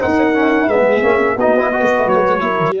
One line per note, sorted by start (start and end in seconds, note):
0.00 0.33 D#4
0.00 0.67 D#4
0.00 0.68 A#4
0.00 0.69 F#5
0.33 0.68 C#4
0.67 1.02 G#3
0.67 1.01 B3
0.67 1.35 G#4
0.67 1.38 E5
1.01 1.35 A#3
1.01 1.36 C#4
1.35 2.04 B3
1.35 1.58 D#4
1.35 1.70 F#4
1.35 2.08 D#5
1.58 1.72 E4
1.72 2.40 F#4
1.72 2.41 B4
2.06 2.72 F#3
2.06 2.72 C#5
2.40 2.72 E4
2.40 2.72 A#4